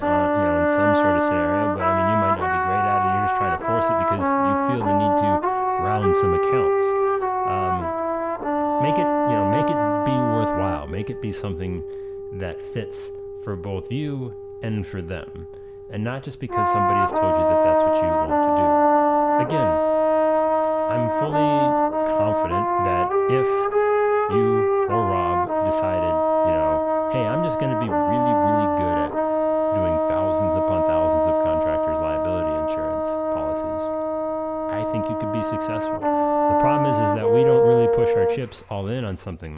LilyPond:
\new Staff \with { instrumentName = "trombone" } { \time 4/4 \tempo 4 = 50 d'4. e'8 fis'4 e'8 cis'8 | d'8 fis'8 g'4 fis'8 e'8 d'4~ | d'4 g'2.~ | g'4.~ g'16 f'8 dis'4 d'8.~ |
d'16 dis'4. d'8 dis'8 f'8 g'8 gis'16~ | gis'16 g'8 f'8 dis'2 d'8.~ | d'16 dis'2.~ dis'8.~ | dis'2 d'4 ais4 | }